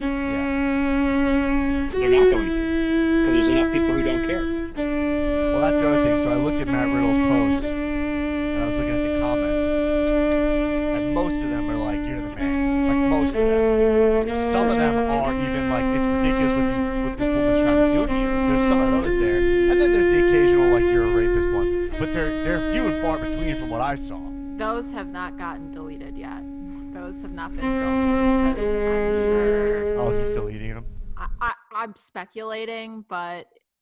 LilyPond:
\new Staff \with { instrumentName = "viola" } { \time 4/4 \tempo 4 = 63 cis'2 fis'8 e'4.~ | e'4 d'2 cis'4 | d'1~ | d'4 cis'4 a4 ais4 |
c'2 d'4 c'4 | f'2. dis'4~ | dis'4 cis'2.~ | cis'4 c'4 gis2 | }